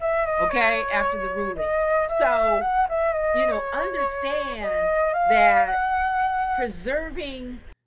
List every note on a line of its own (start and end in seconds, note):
0.00 0.26 E5
0.26 0.50 D#5
0.50 1.55 C#5
1.55 2.08 D#5
2.08 2.61 E5
2.61 2.87 F#5
2.89 3.13 E5
3.13 3.51 D#5
3.51 4.56 C#5
4.60 5.13 D#5
5.13 5.65 F5
5.65 6.70 F#5